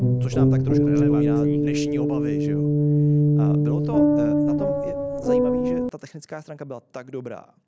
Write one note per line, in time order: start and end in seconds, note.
0.00 0.33 B2
0.34 0.67 C3
0.68 3.92 D3
3.92 4.57 D4
4.57 5.23 C#4
5.25 5.89 B3